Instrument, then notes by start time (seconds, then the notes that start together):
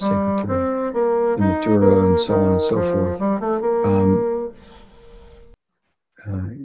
bassoon
0.00 G3
0.47 C4
0.93 A#3
1.38 D#4
1.79 A#3
2.27 D#3
2.74 F3
3.18 G3
3.40 A3
3.60 A#3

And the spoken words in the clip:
sacred thread in Mathura, and so on and so forth. Um, uh,